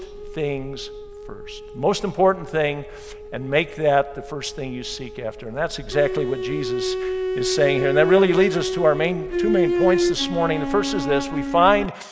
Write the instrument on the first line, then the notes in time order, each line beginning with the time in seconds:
viola
0.00 G#4
5.91 F#4
9.30 F4
10.17 C#4